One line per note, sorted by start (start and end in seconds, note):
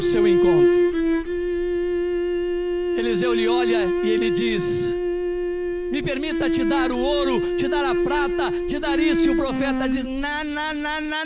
0.00 0.93 F4
0.93 1.24 E4
1.25 6.30 F4
6.30 6.93 E4
6.94 8.84 F4
8.84 9.46 E4
9.46 10.09 C4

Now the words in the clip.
seu encontro. Eliseu lhe olha e ele diz: Me permita te dar o ouro, te dar a prata, te dar isso. E o profeta diz: Não, não, não, não,